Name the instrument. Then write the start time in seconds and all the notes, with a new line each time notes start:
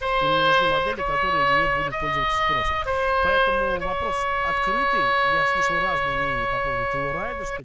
oboe
0.00 C5
0.97 C#5
1.91 D#5
2.85 C5
3.80 C#5